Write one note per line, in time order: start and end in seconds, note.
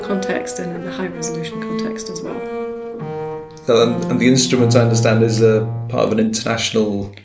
0.00 0.76 B3
0.77 1.13 C4
1.13 1.51 A#3
1.51 2.26 A3
2.30 3.00 A#3
3.00 3.76 D#3
3.81 4.54 F3
4.54 6.06 A#2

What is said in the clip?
context and then the high resolution context as well. And, and, the instrument, I understand, is a part of an international